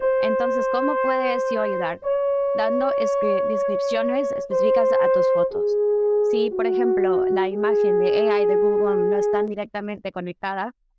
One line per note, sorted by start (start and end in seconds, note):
0.00 1.99 C5
2.02 4.50 C#5
4.50 5.50 C5
5.51 6.50 G#4
6.50 7.50 F#4
7.50 9.48 G#4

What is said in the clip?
Entonces, ¿cómo puede SEO ayudar? Dando descripciones específicas a tus fotos. Si, por ejemplo, la imagen de AI de Google no está directamente conectada,